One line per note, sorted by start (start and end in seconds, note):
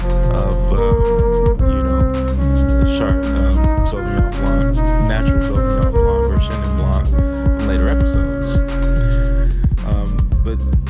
0.00 0.75 F3
0.75 1.54 A#3
1.58 2.35 C4
2.35 3.54 C#4
3.54 3.93 D#4
3.94 4.33 F4
4.33 4.73 C#4
4.75 5.13 D#4
5.13 5.52 C#4
5.54 5.91 C4
5.91 6.29 A#3
6.29 7.08 G#3
7.10 9.47 C#4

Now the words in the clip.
of, um, you know, a chart um, Sauvignon Blanc, natural Sauvignon Blanc or Chenin Blanc in later episodes. Um, but